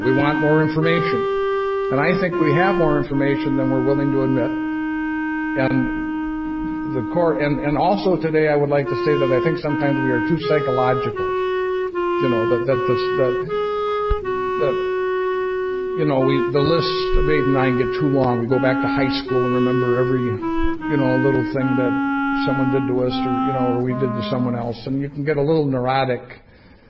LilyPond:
\new Staff \with { instrumentName = "clarinet" } { \time 4/4 \tempo 4 = 78 dis'4 g'2 f'4 | dis'1~ | dis'2.~ dis'8 f'8~ | f'8 dis'4 gis'4 fis'4 f'8~ |
f'8 fis'4 gis'4 fis'4.~ | fis'4 f'8 fis'2~ fis'8 | cis'4 fis'4. e'8 dis'4 | cis'2 c'4 gis4 | }